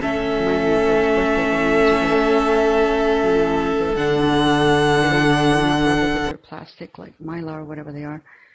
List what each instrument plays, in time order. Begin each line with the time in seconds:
0.00 cello A3, viola C#4, violin A4 E5
3.95 cello D3, viola D4, violin F#5